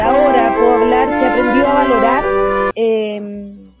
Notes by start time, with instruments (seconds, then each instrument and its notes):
0.00 tuba C4, cello E4, flute G4 C5
0.54 tuba A3, flute A4
1.05 tuba D4, cello F4, flute F5
1.36 flute B4
1.62 tuba C4, cello G4, flute C5 E5
2.16 tuba G3, flute B4 D5
2.47 cello F4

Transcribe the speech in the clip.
ahora puedo hablar que aprendió a valorar em,